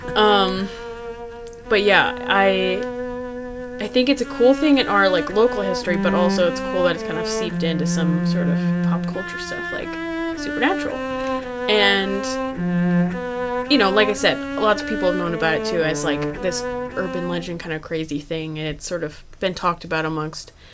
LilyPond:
\new Staff \with { instrumentName = "cello" } { \time 4/4 \tempo 4 = 110 b4 ais2 b4~ | b2.~ b8. cis'16~ | cis'8. d'4 b4 g4 c'16~ | c'8. a4 f2~ f16~ |
f8. f'4~ f'16 e'4 d'4 | c'4 b4 c'4 f4 | b4 c'4 cis'4 d'4 | a4 d4 b4 c'4 | }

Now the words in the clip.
um but yeah, I I think it's a cool thing in our like local history, but also it's cool that it's kind of seeped into some sort of pop culture stuff like supernatural. And you know, like I said, lots of people have known about it too as like this urban legend kind of crazy thing and it's sort of been talked about amongst,